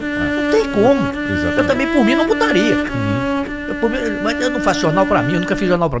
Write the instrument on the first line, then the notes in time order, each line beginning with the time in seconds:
cello
0.00 D4
0.58 C#4
1.14 D4
1.73 E4
2.29 D4
2.88 C#4
3.47 D4